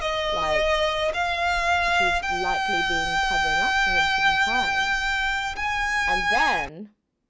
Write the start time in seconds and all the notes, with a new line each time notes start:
0.00 D#5
1.14 F5
2.22 G5
5.55 G#5